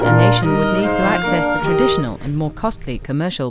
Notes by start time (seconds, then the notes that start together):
0.00 A#2 D4 F4 A#4
0.39 G3 D#4 A#4 D#5
0.81 G#3 C5 F5
1.02 F3
1.22 A#3 D4 A#4
1.62 D#3 G4 D#5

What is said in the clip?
a nation would need to access the traditional and more costly commercial